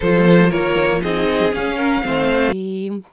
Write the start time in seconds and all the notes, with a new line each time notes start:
0.00 F3 F4 A4 C5
0.49 A#3 A#4 C#5
1.01 C4 D#4 G#4 D#5
1.51 C#4 F5
1.76 A#4
2.03 A3 C4 C5